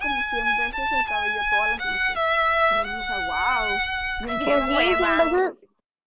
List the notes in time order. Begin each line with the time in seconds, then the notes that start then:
0.00 G#5
0.72 A5
1.06 G#5
1.79 F#5
2.15 E5
2.84 F#5
4.27 E5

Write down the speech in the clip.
como 100 veces el cabello todas las noches. Olo. O sea, wow. Ay, Pues qué hueva. veces-